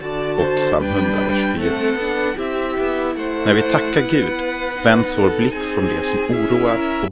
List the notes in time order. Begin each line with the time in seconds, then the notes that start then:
0.00 D3 F#4 D5 A5
0.38 C5
0.77 G3 D4 B4 G5
1.56 A3 C4 A4 F#5
1.95 B3 D4
2.36 C4 E4 G4 E5
2.78 B3
3.15 A3 C5 F#5
3.95 B3 B4
4.74 D#4
5.15 A4
5.50 C4 G#4 G#5
6.29 C#4 E4 E5
6.71 A#4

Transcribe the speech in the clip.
och psalm 100, vers 4. När vi tackar Gud vänds vår blick från det som oroar och